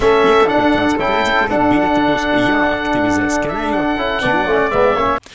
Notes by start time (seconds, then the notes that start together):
0.00 A3 C#4 A4 E5
0.47 D4 F#5
0.97 C#4 E4 G5
1.49 D4 F#5
3.48 E5
3.72 F#5
3.96 C#4 E4
4.21 B3 D4 D5
4.46 A3 C#4
4.70 G#3 B3 E5
4.94 A#3 C#4 C#5